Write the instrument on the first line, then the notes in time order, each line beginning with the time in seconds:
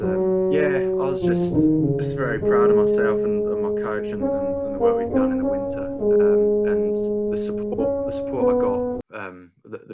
tuba
0.01 F#3
1.21 F3
1.53 D#3
1.81 C#3
2.41 G#3
4.20 C#4
4.80 A#3
5.12 C4
5.42 C#4
5.99 G#3
7.78 C#4
8.39 B3